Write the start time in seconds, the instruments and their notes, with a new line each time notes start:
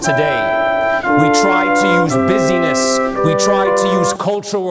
0.00 tuba C#4, trombone E4, horn E5, trumpet G5
1.02 tuba D4, trombone F4, horn A4, trumpet F5
1.58 horn B4
2.09 tuba C4, trombone G4, horn C5, trumpet E5
3.13 tuba G3, horn B4, trumpet D5
3.64 trombone F4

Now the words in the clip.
today. We try to use busyness. We try to use cultural